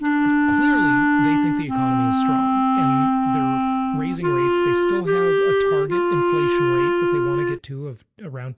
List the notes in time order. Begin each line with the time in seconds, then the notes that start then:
0.00 D4
1.66 C4
4.20 F4
5.04 G4
5.88 F4